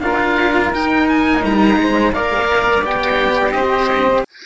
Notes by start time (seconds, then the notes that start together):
0.00 D4 F4 A#4 F5
0.72 D#4 G5
1.08 G#5
1.43 G3 A#5
1.76 G#3 C5
2.12 A#3 A#4 D5 F5
2.83 B3 G4 G5
3.51 C4 C5 D#5